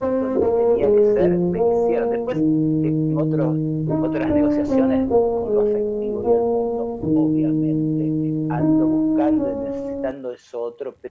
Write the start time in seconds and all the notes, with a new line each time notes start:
0.01 C4
0.40 A#3
0.81 G#3
1.18 F3
1.54 A#3
2.31 D#3
3.89 D#4
4.29 D4
4.68 C4
5.10 A#3
5.46 G#3
6.23 A#3
7.02 D#3
8.59 D#4
9.37 C#4